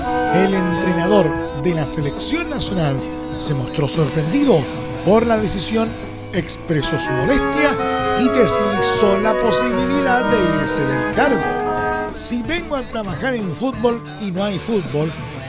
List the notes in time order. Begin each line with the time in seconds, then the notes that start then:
0.00 B3 D#4 B4 F#5
0.26 A3
0.48 G#3 E4 G#5
0.76 F#3
1.00 E3
1.46 B3 D#4 F#5
6.78 E4 G#5
7.04 D#4 F#4
7.25 C#4 G#4 C#5
7.53 A4
7.75 C4 D#5 F#5
8.01 G#4
8.22 C#4 C#5 E5
8.48 B3
8.71 A#3 F#4 F#5
8.97 E5
9.19 B3 D#5
9.46 B4
9.70 F#3 A#4 C#5
10.17 G3 D#4 D#5
10.67 G#3 B4
10.90 G#4
11.14 D#3 C#4 G4 A#4
11.37 B3 G#4
11.62 G#2 D#4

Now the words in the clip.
el entrenador de la selección nacional se mostró sorprendido por la decisión, expresó su molestia y deslizó la posibilidad de irse del cargo. Si vengo a trabajar en fútbol y no hay fútbol,